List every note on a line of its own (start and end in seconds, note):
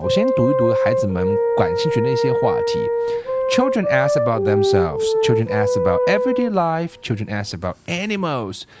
0.00 1.09 C5
1.09 3.24 A#4
3.24 3.79 C5
3.82 4.34 D5
4.34 4.88 G4
4.90 5.44 A4
5.46 6.55 B4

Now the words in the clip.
我先读一读孩子们感兴趣的那些话题。Children ask about themselves. Children ask about everyday life. Children ask about animals.